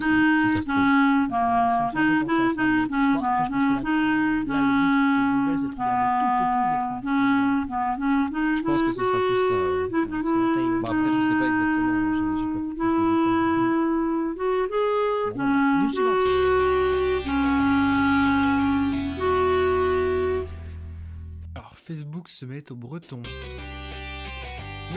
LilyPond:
\new Staff \with { instrumentName = "clarinet" } { \time 4/4 \tempo 4 = 94 dis'4 cis'4 ais4 dis'8 e'8 | dis'8 cis'8 b8 cis'8 dis'4 cis'4~ | cis'4 b2 cis'4 | b8 cis'8 dis'8 e'8 fis'4. e'16 dis'16 |
e'4 dis'2. | e'2~ e'8 fis'8 gis'4 | cis'4 fis'2 cis'4~ | cis'2 fis'2 | }